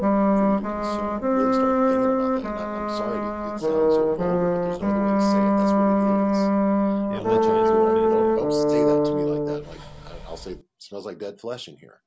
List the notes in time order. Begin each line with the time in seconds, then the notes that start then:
0.00 G3
0.62 G#3
1.21 C4
2.43 G#3
3.61 D#3
4.17 F3
4.81 G3
7.23 A3
8.38 D3